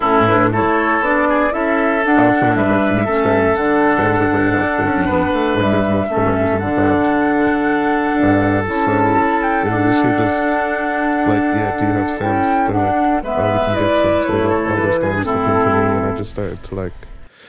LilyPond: <<
  \new Staff \with { instrumentName = "flute" } { \time 4/4 \tempo 4 = 118 a'8 b'8 cis''4 d''4 e''4 | fis''4 e''2 fis''4~ | fis''2. e''4~ | e''4 fis''2.~ |
fis''4 a''4. g''8 fis''4~ | fis''1 | g''4 fis''4 e''4 d''4 | cis''4 b'4 a'2 | }
  \new Staff \with { instrumentName = "oboe" } { \time 4/4 e'4 a'4. gis'8 a'4~ | a'4 b'4 a'2~ | a'2 b'2 | a'1~ |
a'1~ | a'1~ | a'2 b'2~ | b'8 a'4 gis'8 e'2 | }
  \new Staff \with { instrumentName = "clarinet" } { \time 4/4 cis'8 d'8 e'4 d'4 e'4 | d'2 cis'4 d'4~ | d'1 | cis'4 d'2.~ |
d'4 e'8 d'16 e'4~ e'16 d'4~ | d'1 | e'4 d'4 b4 e'4~ | e'4.~ e'16 d'16 c'2 | }
  \new Staff \with { instrumentName = "bassoon" } { \time 4/4 a,4 a4 b4 cis'4 | d'4 g4 a4 d4~ | d4 d'8 cis'8 b8 a8 g4 | a4 d2. |
d'4 cis'2 d'4~ | d'1 | cis'4 d'4 gis2 | a4 e4 a,2 | }
>>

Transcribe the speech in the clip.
And then I also learned like you need stems. Stems are very helpful hmm when there's multiple members in the band, and so it was literally just like, yeah, do you have stems? They're like, oh, we can get some. So they got all their stems, sent them to me, and I just started to like